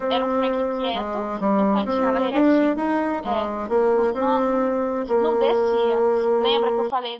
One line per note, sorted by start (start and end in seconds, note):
0.00 0.92 C4
0.94 1.40 G#3
1.40 1.85 G3
1.85 2.31 C4
2.33 2.76 D4
2.76 3.22 D#4
3.24 3.68 G#3
3.68 4.13 A#3
4.13 5.06 C4
5.08 6.90 A#3